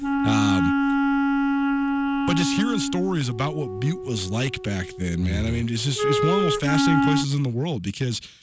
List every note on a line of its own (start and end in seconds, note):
0.00 3.15 C#4
3.15 5.96 F#4
5.96 6.59 G#4
6.63 7.24 C#4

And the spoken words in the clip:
Um, but just hearing stories about what Butte was like back then, man. I mean, it's just it's one of the most fascinating places in the world because